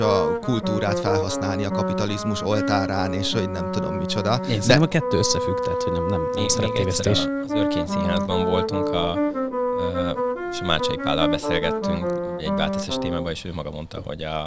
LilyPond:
\new Staff \with { instrumentName = "bassoon" } { \time 4/4 \tempo 4 = 145 ais4 gis8 fis8 f8 dis8 cis4 | fis4 gis4 cis'4 cis4 | fis1 | b1~ |
b4 cis'4 d'4 g4 | a4 d4 d'8 c'8 b4 | c'8 b8 f'4 b8 cis'8 d'8 d8 | a8 g8 f4 g4 c4 | }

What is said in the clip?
a kultúrát felhasználni a kapitalizmus oltárán, és hogy nem tudom micsoda. Én De... a kettő összefügg, tehát hogy nem, nem, nem szereptévesztés. Az Örkény Színházban voltunk a és a Mácsai Pállal beszélgettünk egy válteszes témában, és ő maga mondta, hogy a,